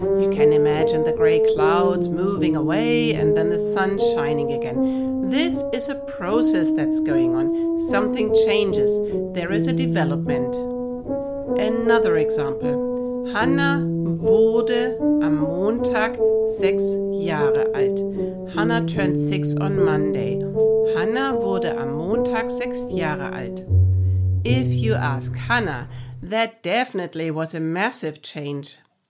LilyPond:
\new Staff \with { instrumentName = "tuba" } { \time 4/4 \tempo 4 = 76 g8 a8 ais8 a8 g8 f8 dis4 | gis4 ais4 c'4 cis'4 | dis'4 e'4 b8 a8 gis8 fis8 | e4 b4 cis'8 b8 a4 |
b4 e4 a4 d'8 cis'8 | b8 a8 g4 a8 g8 fis8 e8 | d4 g4 a4 ais4 | b4 fis4 fis,4 b,4 | }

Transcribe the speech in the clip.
You can imagine the grey clouds moving away and then the sun shining again. This is a process that's going on. Something changes. There is a development. Another example. Hannah wurde am Montag sechs Jahre alt. Hannah turned six on Monday. Hannah wurde am Montag sechs Jahre alt. If you ask Hannah, that definitely was a massive change.